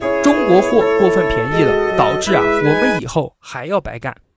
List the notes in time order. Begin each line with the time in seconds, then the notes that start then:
0.00 C#4 E4 G#4 C#5
0.35 B3
0.73 A3
0.79 A4
1.50 G#3 F#4 D#5
1.88 F#3
2.24 G#3 E4 B4 E5
2.64 D#4 G#5